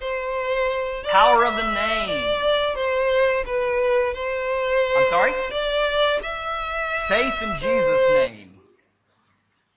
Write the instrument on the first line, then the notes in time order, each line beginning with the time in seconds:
violin
0.01 C5
1.03 D5
1.38 E5
2.07 D5
2.75 C5
3.45 B4
4.13 C5
5.50 D5
6.22 E5
7.61 C5